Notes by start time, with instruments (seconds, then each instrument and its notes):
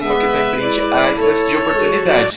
0.00 tuba G#3, clarinet B3, oboe B4, violin E5
0.60 clarinet E4, violin D5
1.16 tuba A3, oboe A4, violin C#5
1.73 tuba G#3, clarinet F#4
2.04 tuba F#3, violin D5